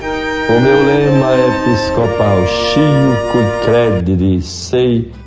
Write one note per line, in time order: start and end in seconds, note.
0.00 2.00 D#4
0.00 0.50 D#4
0.00 1.00 A#4
0.00 1.00 G5
0.52 1.01 D4
1.00 2.01 C4
1.00 2.03 C5
1.00 2.00 A5
2.02 4.00 A#3
2.02 4.00 F4
2.02 4.00 D5
2.02 4.00 A#5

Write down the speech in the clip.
O meu lema episcopal, chio cui credere, sei